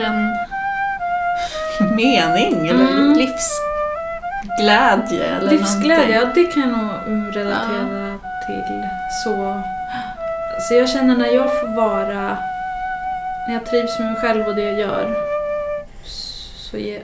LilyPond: \new Staff \with { instrumentName = "flute" } { \time 4/4 \tempo 4 = 121 f''4 g''4 f''4 dis''4 | f''4 e''2 d''4 | e''8 f''16 g''16 f''4 e''2~ | e''1~ |
e''8 fis''2.~ fis''8~ | fis''8 e''2 d''4 e''8~ | e''8 fis''2. e''8~ | e''2 d''2 | }